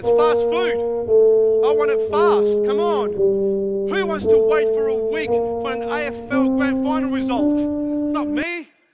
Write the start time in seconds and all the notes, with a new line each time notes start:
0.02 A#3
1.06 A3
2.08 G#3
3.16 G3
4.23 A3
5.26 A#3
6.30 C4
7.36 D4